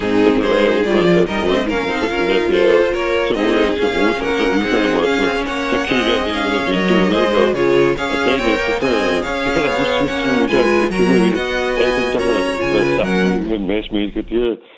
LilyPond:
<<
  \new Staff \with { instrumentName = "violin" } { \time 4/4 \tempo 4 = 143 gis'4 c''4 d''4 dis''4 | f''2 c''4 cis''4 | dis''4 f''4 fis''2 | f''4 fis''2 f''4 |
dis''2 cis''4 f''4 | g''4 gis''4 f''2 | fis''4 gis''4 ais''4 fis''4 | gis''4 ais''4 gis''4 fis''4 | }
  \new Staff \with { instrumentName = "violin" } { \time 4/4 dis'4 gis'2 ais'8 c''8 | ais'8. a'16 ais'4 a'4 ais'4 | gis'2 ais'4 gis'4~ | gis'4 cis''4 dis''4. cis''8~ |
cis''4 c''4 gis'4 cis''4~ | cis''4 dis''4 cis''2~ | cis''4 b'4 ais'4 dis''4~ | dis''4 cis''4. b'8 ais'4 | }
  \new Staff \with { instrumentName = "viola" } { \time 4/4 c'4 dis'4 f'4 dis'8 c'8 | cis'8 dis'8 f'2. | dis'4 cis'2 dis'4 | cis'2 gis'2 |
ais'4 gis'8 fis'8 f'4 gis'4 | ais'4 gis'2. | cis'4 f'4 fis'2~ | fis'2 f'4 cis'4 | }
  \new Staff \with { instrumentName = "cello" } { \time 4/4 gis,4 gis4 g8 f8 g8 a8 | ais8 c'8 cis'8 dis'8 f'4 ais4 | c'4 cis'4 ais4 c'4 | cis'8 c'16 cis'16 ais4 c'4 cis'4 |
fis4 gis4 cis4 cis'4 | c'8 ais8 c'4 cis'4 b4 | ais4 gis4 fis4 b4~ | b4 cis'4 cis4 fis4 | }
>>